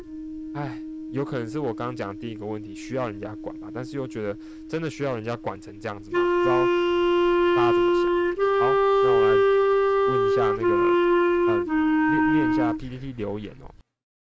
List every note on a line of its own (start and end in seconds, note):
0.00 6.11 D#4
6.11 8.33 F4
8.36 10.58 G4
10.60 11.65 F4
11.65 12.76 D#4